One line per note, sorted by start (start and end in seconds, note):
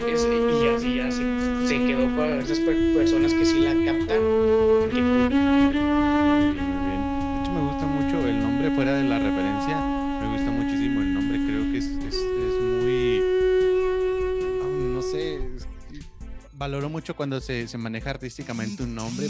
0.00 0.81 A#3
0.81 2.46 B3
2.47 4.08 E4
4.08 4.90 A3
4.91 5.31 B3
5.31 5.72 C#4
5.72 6.55 D4
6.56 12.11 C#4
12.12 15.40 F#4